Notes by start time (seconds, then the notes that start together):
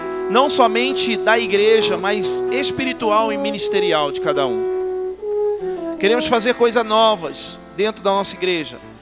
0.00 F#4
1.59 G#4
1.98 F#4
2.76 E4
3.00 D#4
3.17 C#4
3.56 G#4
3.97 F#4
5.18 G#4
5.58 F#4
5.76 E4
5.96 D#4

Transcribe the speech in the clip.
não somente da igreja, mas espiritual e ministerial de cada um. Queremos fazer coisas novas dentro da nossa igreja.